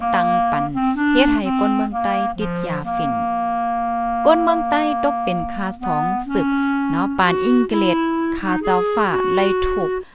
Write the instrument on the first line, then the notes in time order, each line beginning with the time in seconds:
clarinet
0.00 A#3
0.73 C4
0.95 D4
1.41 C4
1.90 A#3
2.35 F3
2.84 A#3
5.79 B3
6.25 C#4
7.22 F#4
7.69 E4
8.39 D#4
8.61 G#4
9.07 F#4